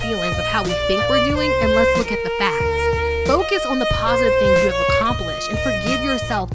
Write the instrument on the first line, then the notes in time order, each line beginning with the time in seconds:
violin
0.00 D#5
0.68 D5
1.35 C5
2.03 A#4
3.39 D#5
4.06 C5
4.69 C#5
5.05 D#5